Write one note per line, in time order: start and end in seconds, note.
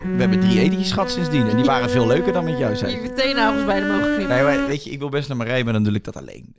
0.03 0.99 F#3
0.99 3.21 B3
3.21 3.71 C#4
3.72 4.21 D4
4.21 4.71 C#4